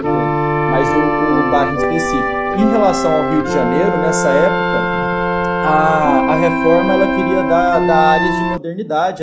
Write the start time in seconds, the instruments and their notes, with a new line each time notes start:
0.00 tuba D3, saxophone F4, oboe A4 D5
0.86 tuba D4
1.29 tuba C4
1.73 tuba B3, saxophone G4, oboe D5
2.57 tuba C4, oboe C5 E5
3.43 tuba F3, saxophone A4, oboe F5
6.00 tuba C4, saxophone E4, oboe G5
7.71 tuba F3, saxophone F4, oboe A5
8.15 saxophone E4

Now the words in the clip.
um todo mas o, o bairro em específico. Em relação ao Rio de Janeiro, nessa época, a, a reforma ela queria dar, dar áreas de modernidade